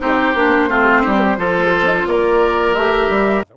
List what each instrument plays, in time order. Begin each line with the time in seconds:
0.00 bassoon C4, clarinet D#4, oboe G4, flute C5
0.34 bassoon A#3, clarinet D4
0.69 bassoon A3, clarinet C4, oboe F4
1.02 bassoon G3, oboe G4
1.37 bassoon F3, clarinet F4, oboe A4
2.06 bassoon A#3, oboe A#4, flute D5
2.74 bassoon A3, clarinet G4, flute E5
3.09 bassoon G3